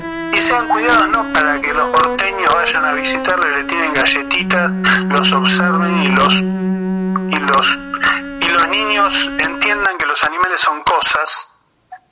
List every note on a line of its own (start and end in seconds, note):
0.00 0.55 E4
0.56 1.10 D#4
1.10 1.65 C#4
1.66 2.19 B3
2.19 2.73 A#3
2.73 3.28 C4
3.29 4.38 C#4
4.38 7.64 F#3
7.64 9.82 C#4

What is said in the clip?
y sean cuidados no para que los porteños vayan a visitarlo y le tienen galletitas, los observen y los y los y los niños entiendan que los animales son cosas